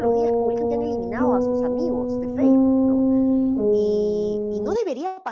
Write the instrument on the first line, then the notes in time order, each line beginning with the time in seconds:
tuba
0.00 A#3
1.18 B3
2.38 C4
3.57 G#3